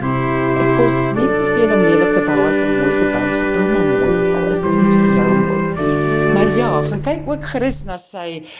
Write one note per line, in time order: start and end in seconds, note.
0.00 1.15 C3
0.00 1.14 E4
0.00 1.16 G4
0.00 1.15 C5
1.14 2.33 F#3
1.14 4.60 D4
1.14 2.30 A4
1.14 2.28 D5
2.28 4.05 G3
2.28 5.76 G4
2.28 4.59 B4
4.05 4.62 F3
4.62 5.77 E3
4.62 5.77 G3
4.62 5.75 C5
5.75 6.93 D3
5.75 6.92 A3
5.75 6.92 F#4
5.75 6.91 D5